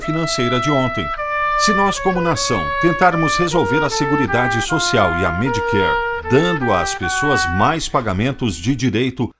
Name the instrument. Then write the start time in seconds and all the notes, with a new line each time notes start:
oboe
0.00 E5
1.17 D5
1.95 C#5
2.15 B4
2.34 C#5
3.10 D5
3.50 A#4
3.90 A4
4.27 G4
4.68 F4
5.44 A#4
6.23 A4
6.60 G4
7.01 F#4